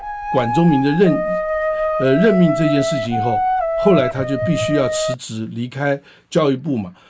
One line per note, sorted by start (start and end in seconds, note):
0.00 1.03 G#5
1.03 2.03 D#5
2.03 3.07 E5
3.09 3.60 F#5
3.60 4.12 E5
4.14 5.14 D#5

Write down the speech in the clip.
管中明的任呃任命这件事情以后，后来他就必须要辞职离开教育部嘛。